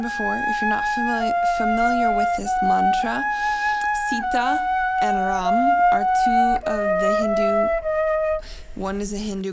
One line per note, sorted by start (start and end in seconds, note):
0.00 1.19 G#5
1.19 2.39 F5
2.43 3.01 F#5
3.01 4.20 G#5
4.20 5.40 F#5
5.42 5.98 F5
5.98 6.58 F#5
6.62 7.21 D#5
7.21 7.81 E5
7.81 8.41 D#5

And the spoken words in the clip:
before. If you're not familiar, familiar with this mantra, Sita and Ram are two of the Hindu one is a Hindu